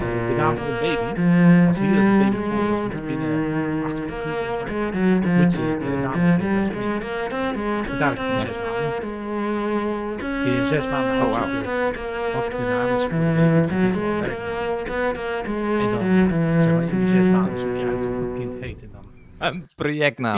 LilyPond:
\new Staff \with { instrumentName = "cello" } { \time 4/4 \tempo 4 = 103 ais,4 ais4 f4 g4 | gis4 dis2 ais4 | gis8 fis8 f8 dis8 cis8 f8 g8 gis8 | ais8 c'8 gis8 cis'8 c'8 ais4 gis8~ |
gis4. cis'4 c'4 cis'8 | b8 ais4 b4 e4 fis8 | gis8 ais4 b8 ais8 gis4 fis8 | e4 fis4 b,2 | }